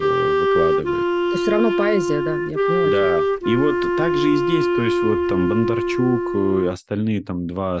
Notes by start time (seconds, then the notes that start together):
0.00 G4
0.82 F4
2.54 G4
3.40 F4